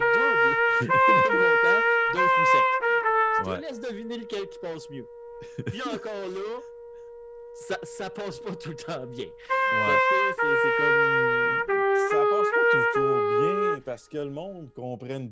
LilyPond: \new Staff \with { instrumentName = "trumpet" } { \time 4/4 \tempo 4 = 139 ais'2 c''4 ais'4~ | ais'4 c''4. ais'8 a'4 | ais'1~ | ais'1~ |
ais'1~ | ais'2 c''2 | ais'2. g'4 | gis'4 ais'4 gis'2 | }